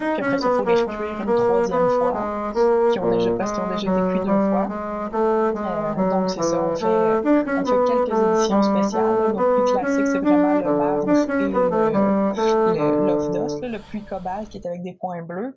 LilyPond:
\new Staff \with { instrumentName = "bassoon" } { \time 4/4 \tempo 4 = 141 dis'8 cis'8 b8 ais8 gis4 ais4 | b4 gis4 ais4 ais,4 | gis4 fis4 g4 gis4 | a4 gis4 fis4 e4 |
a4 d'8 cis'8 b4 a4 | g4 a4 b4 cis'4 | d'4 d4 d'8 cis'8 b8 a8 | g4 a4 d2 | }